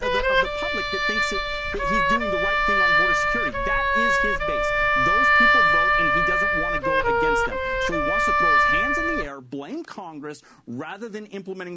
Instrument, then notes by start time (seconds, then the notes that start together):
oboe
0.01 B4
0.22 C5
0.44 D5
1.78 C#5
2.19 D5
3.53 C#5
4.39 D5
6.82 C5
7.03 A#4
7.51 C5
7.91 D5